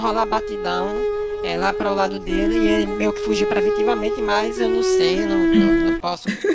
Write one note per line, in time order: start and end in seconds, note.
0.00 2.29 G#4
2.29 2.85 E4
2.85 4.56 G#4
4.56 5.13 F#4
5.14 6.00 E4